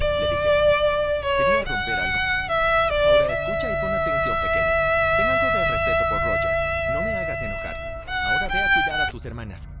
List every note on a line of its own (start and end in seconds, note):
0.00 1.22 D5
1.22 1.63 C#5
1.66 2.48 F#5
2.48 2.90 E5
2.90 3.28 D5
3.28 8.04 E5
8.07 8.48 F#5
8.48 8.89 G5
8.89 9.10 F#5